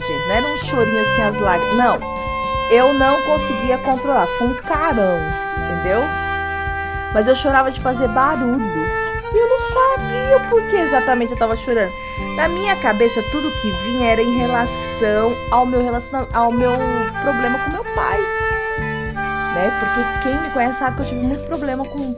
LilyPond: \new Staff \with { instrumentName = "oboe" } { \time 4/4 \tempo 4 = 91 b'4 c''4 b'4 c''4~ | c''2 b'4 g'4~ | g'1 | f'4 a'4 ais'4 g'4 |
a'4 c''2.~ | c''1~ | c''4 b'8 a'8 g'4 a'4~ | a'4 g'2. | }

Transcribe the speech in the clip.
gente. Não era um chorinho assim, as lágrimas. Não. Eu não conseguia controlar. Foi um carão, entendeu? Mas eu chorava de fazer barulho. E eu não sabia o porquê exatamente eu tava chorando. Na minha cabeça, tudo que vinha era em relação ao meu ao meu problema com meu pai. Né? Porque quem me conhece sabe que eu tive muito problema com